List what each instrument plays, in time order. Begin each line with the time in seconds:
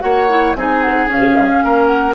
0.00 bassoon A#3, clarinet F#4, oboe C#5, flute F#5
0.29 clarinet E4
0.54 bassoon C4, clarinet D#4, oboe G#4, flute G#5
0.81 flute F#5
1.07 bassoon C#4, clarinet C#4, flute F5
1.64 bassoon A#3, oboe A#4
1.86 flute F#5